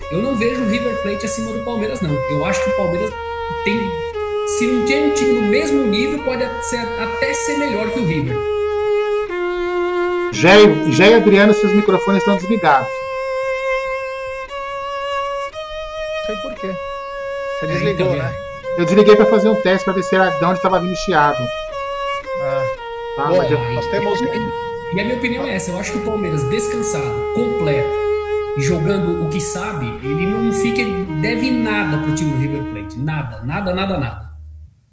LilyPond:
\new Staff \with { instrumentName = "violin" } { \time 4/4 \tempo 4 = 58 cis''2 c''4 ais'4 | gis'2 ais'2 | gis'4 f'4 dis'4 gis'8 ais'8 | c''2 cis''4 dis''4 |
cis''2 c''4 cis''4 | dis''4 cis''8 c''8 ais'2~ | ais'4 gis'2.~ | gis'4 g'4 dis'2 | }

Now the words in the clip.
eu não vejo o River Plate acima do Palmeiras, não. Eu acho que o Palmeiras tem. Se não tem um time no mesmo nível, pode até ser melhor que o River. Jé e Adriano, seus microfones estão desligados. Não sei por quê. Você é, desligou, então, né? Eu desliguei para fazer um teste para ver se era de onde estava vindo o chiado. Ah. Tá, Bom, eu... nós temos. E a minha opinião é essa: eu acho que o Palmeiras descansado, completo e jogando o que sabe, ele não fica deve nada pro time do River Plate, nada, nada, nada, nada.